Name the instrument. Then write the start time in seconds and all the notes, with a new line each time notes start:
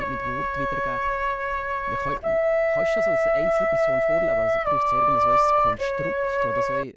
flute
0.00 C#5
2.22 E5
4.65 D5
5.78 C#5